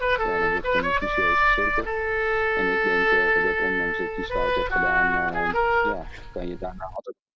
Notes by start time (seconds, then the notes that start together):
0.00 B4
0.18 A4
0.64 B4
0.82 C#5
1.00 D5
1.85 A4
4.29 B4
4.70 F#4
5.33 G#4
5.53 A#4